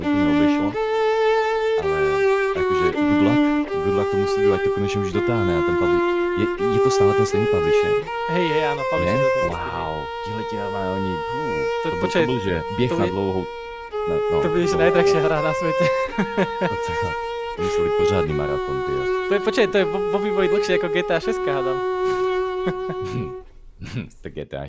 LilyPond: \new Staff \with { instrumentName = "violin" } { \time 4/4 \tempo 4 = 82 d'4 a'4. g'4 fis'8 | d'4 g'2 f'4~ | f'4 g'4 gis'4 ais'4 | c''4 ais'2.~ |
ais'2. gis'4 | g'4 c''4 ais'2 | gis'4 fis'2 gis'4~ | gis'4 fis'2. | }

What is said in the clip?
úplně obešlo, ale jakože good luck, good luck tomu studiu, ať to konečně už dotáhne. A ten publi- je, je to stále ten stejný publisher? Hej, hej, ano, publisher je? to ten Wow, tihle ti normálně oni, pů, to, to, počkej, to byl, že běh to na dlouhou... Na, no, to bude, že najdrahšia hra na světě. to, to, to musel být pořádný maraton, ty jo. To je, počkej, to je vo, vo vývoji dlhšie jako GTA 6, hádám. tak GTA